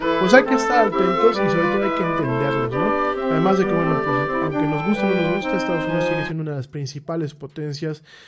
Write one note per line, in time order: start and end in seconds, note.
0.00 0.44 E3
0.00 0.33 E4
0.00 0.23 A4
0.00 0.43 B4
0.23 0.46 G#4
0.35 0.44 D4
0.44 0.67 A3
0.44 0.67 C4
0.44 0.90 A4
0.44 0.92 A4
0.67 0.90 B3
0.67 0.88 D4
0.88 1.32 C4
0.88 1.11 E4
0.88 1.13 G4
0.88 1.35 E5
1.13 1.34 F4
1.13 1.35 A4
1.32 1.77 G3
1.32 1.56 G4
1.32 2.26 B4
1.32 1.80 D5
1.58 1.79 F4
1.79 2.26 G#3
1.79 2.69 E4
1.79 2.02 E5
2.02 2.22 D5
2.22 2.70 A3
2.22 2.69 A4
2.22 2.67 C5
2.69 3.14 B3
2.69 3.16 D4
2.69 4.72 G4
2.69 3.16 D5
3.14 3.59 C4
3.14 3.60 C4
3.14 3.61 E5
3.60 3.84 G3
3.60 3.80 B3
3.60 4.50 D5
3.80 4.04 A3
3.80 4.02 C4
4.04 4.27 B3
4.04 4.27 D4
4.27 4.50 C4
4.27 4.50 E4
4.50 4.96 D4
4.50 4.72 D4
4.50 5.86 G5
4.72 4.94 D3
4.72 4.94 A4
4.94 5.41 G3
4.94 5.19 G4
4.94 5.39 B4
5.19 5.39 F4
5.39 5.87 C4
5.39 6.29 D#4
5.39 6.31 C5
5.87 6.32 F3
5.87 6.32 G#5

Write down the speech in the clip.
pues hay que estar atentos y sobre todo hay que entenderlos, ¿no? Además de que, bueno, pues aunque nos guste o no nos guste, Estados Unidos sigue siendo una de las principales potencias